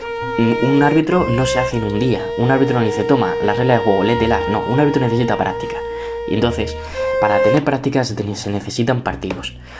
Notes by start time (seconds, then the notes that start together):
0.00 A#4
1.08 C5
1.72 A#4
6.93 C5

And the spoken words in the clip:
un árbitro no se hace en un día. Un árbitro no dice, toma, las reglas de juego, lételas. No, un árbitro necesita práctica. Y entonces, para tener práctica se, necesitan partidos.